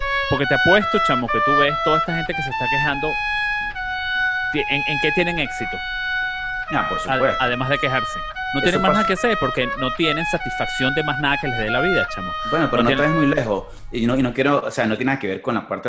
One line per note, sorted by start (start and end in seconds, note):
0.00 0.41 C#5
0.43 0.80 F#5
0.80 1.22 E5
1.27 1.67 D5
1.67 2.07 E5
2.07 2.28 F#5
2.32 2.50 G5
2.50 2.91 A5
2.92 3.74 G#5
3.74 4.57 F#5
4.57 5.40 G#5
5.44 6.66 F#5
6.66 7.08 D#5
7.10 7.51 E5
7.51 8.34 D#5
8.34 8.72 F#5
8.72 9.14 E5
9.15 9.57 D#5
9.59 9.76 C#5
9.76 9.97 D#5
10.02 10.19 E5
10.19 10.39 G#5
10.39 11.23 F#5
11.26 11.44 G#5
11.44 11.64 F#5
11.66 12.07 F5
12.07 12.91 D#5
12.93 13.35 C#5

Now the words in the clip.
Porque te apuesto, chamo, que tú ves toda esta gente que se está quejando, ¿en, en qué tienen éxito? ah, por Ad- supuesto. además de quejarse. No Eso tienen más pasa. nada que hacer porque no tienen satisfacción de más nada que les dé la vida, chamo. Bueno, pero No no, te ves muy lejos. Y no, y no quiero, o sea, no tiene nada que ver con la parte